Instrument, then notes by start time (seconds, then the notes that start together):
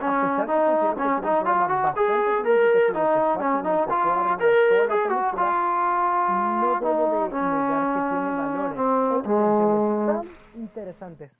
trombone
0.00 C#4
0.47 D#4
0.98 C#4
1.23 D#4
1.45 F4
1.69 F#4
1.96 G#4
2.44 A#4
2.94 D#4
3.39 C#4
3.63 D#4
3.89 F4
4.39 A#4
4.89 G#4
5.09 F#4
5.37 F4
6.82 D#4
7.31 C#4
8.75 C4
9.25 G#3